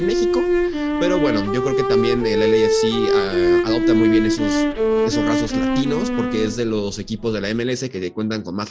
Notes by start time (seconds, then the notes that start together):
0.00 F4
0.73 D4
1.45 G4
2.20 A4
2.91 G4
3.31 F4
3.66 E4
4.37 D4
4.76 A3
5.11 D4
5.49 C4
5.84 B3